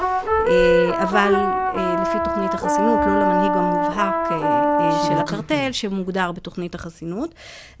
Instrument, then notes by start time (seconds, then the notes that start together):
trombone
0.00 F#4
0.26 A4
0.45 B4
0.88 E4
1.11 F#4
1.23 G4
1.33 F#4
1.74 E4
2.64 D4
3.96 E4
4.41 D4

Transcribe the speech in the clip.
אה, אבל אה, לפי תוכנית החסינות, לא למנהיג המובהק אה, של הקרטל, שמוגדר בתוכנית החסינות.